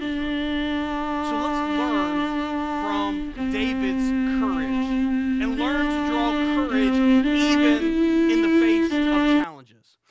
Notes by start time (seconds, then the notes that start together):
0.00 D4
3.36 C4
5.57 D4
6.70 C4
7.24 D4
7.79 E4
8.90 D4